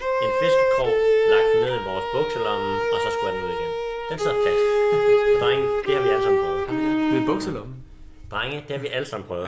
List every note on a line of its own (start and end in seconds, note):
0.00 0.83 C5
0.84 1.67 A4
1.68 4.17 A#4
4.17 5.84 G#4
5.84 6.68 G4
6.68 7.52 D#4